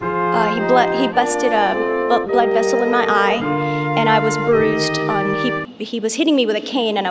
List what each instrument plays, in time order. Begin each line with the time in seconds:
0.00 tuba F3, trombone F4, horn G#4, trumpet C5
0.55 trombone D#4, horn G4
1.13 tuba A#3, trombone D4, horn F4, trumpet D5
1.71 tuba A3, trombone C4
2.25 tuba G3, trombone A#3, horn G4, trumpet D#5
2.82 horn A4
3.38 tuba D3, trombone F4, horn A#4, trumpet F5
4.50 tuba D#3, trombone G4, trumpet D#5
5.08 trumpet D5